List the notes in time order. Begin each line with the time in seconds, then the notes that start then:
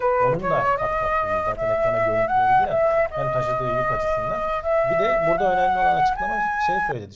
0.00 B4
0.41 C#5
0.77 D#5
1.57 E5
2.27 F#5
2.70 E5
3.10 D#5
4.63 E5
5.37 F#5
6.15 G#5